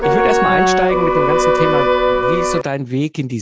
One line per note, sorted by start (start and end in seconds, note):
0.00 0.43 A#3
0.00 2.61 F#4
0.00 0.88 C#5
0.00 0.88 F#5
0.47 0.90 F#3
0.88 2.61 B3
0.88 2.61 B4
0.88 2.61 D5